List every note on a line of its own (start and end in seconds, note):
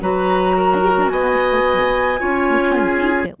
0.00 1.10 F#3
0.00 2.18 F#4
0.00 0.56 B4
0.00 1.09 A#5
0.56 1.11 A#4
1.09 2.19 B3
1.09 2.20 D#5
1.09 3.26 G#5
2.19 3.26 C#4
2.19 3.26 F4
2.19 2.74 C#5
2.74 3.26 G#4